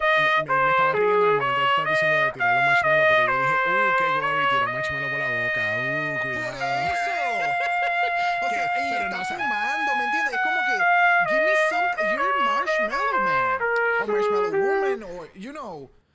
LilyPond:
\new Staff \with { instrumentName = "trumpet" } { \time 4/4 \tempo 4 = 128 dis''4 c''4 gis'4 cis''4 | dis''4 f''4 dis''4 c''4~ | c''4 cis''4 dis''2~ | dis''2 f''2~ |
f''2.~ f''8 fis''8 | gis''2 fis''4 f''4 | dis''4 f''8 dis''8 cis''4 dis''8 cis''8 | c''4 ais'4 gis'4 g'4 | }